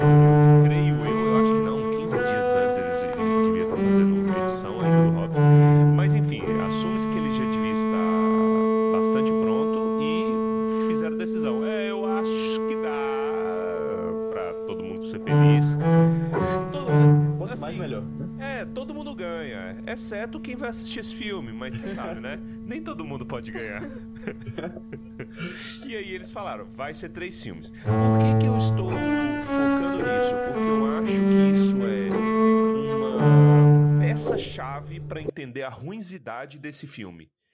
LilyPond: \new Staff \with { instrumentName = "double bass" } { \time 4/4 \tempo 4 = 56 d4 a4 b4 a8 g8 | fis8 e8 d4 a2~ | a1~ | a2~ a16 d8 e8 fis8 d16~ |
d16 a2.~ a8.~ | a1~ | a2 a,4 d'8 cis'8 | b8 a8 g4 a4 d4 | }